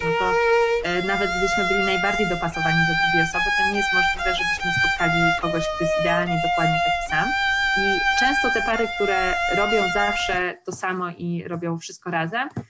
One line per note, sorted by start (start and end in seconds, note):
0.00 0.82 A#4
0.84 2.50 F5
2.53 3.33 G5
3.33 3.74 G#5
3.74 4.16 G5
4.18 4.37 F5
4.37 4.58 G#5
4.59 4.98 G5
4.98 5.40 F5
5.42 6.25 D#5
6.26 7.08 F5
7.08 8.73 G5
8.73 10.39 F5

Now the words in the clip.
No to nawet gdybyśmy byli najbardziej dopasowani do drugiej osoby, to nie jest możliwe, żebyśmy spotkali kogoś, kto jest idealnie dokładnie taki sam. I często te pary, które robią zawsze to samo i robią wszystko razem,